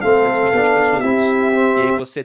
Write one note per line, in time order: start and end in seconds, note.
0.00 0.51 A3
0.00 0.53 C4
0.00 1.00 A4
0.00 1.00 F5
0.51 1.01 B3
0.51 1.02 D4
1.00 2.00 C4
1.00 1.52 E4
1.00 2.00 G4
1.00 2.00 E5
1.53 2.00 C4